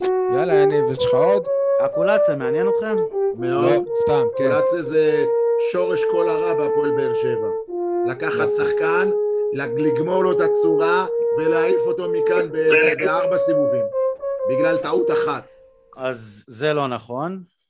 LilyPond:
\new Staff \with { instrumentName = "horn" } { \time 4/4 \tempo 4 = 125 fis'4 g'8 a'8 b'4 cis''4 | d''4 ais'4 a'8 g'8 f'4 | ais'4 c''4 ais'2 | a'1 |
f'4 gis'2. | ais'4 gis'2 ais'4~ | ais'4 a'4 ais'4 cis''4~ | cis''4 c''8 cis''8 c''4 ais'4 | }